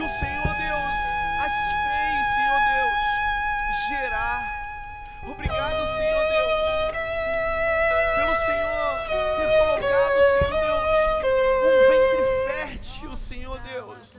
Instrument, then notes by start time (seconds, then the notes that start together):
violin
0.00 G#5
5.49 D#5
6.94 E5
9.07 D#5
9.81 C#5
10.51 D#5
11.22 C5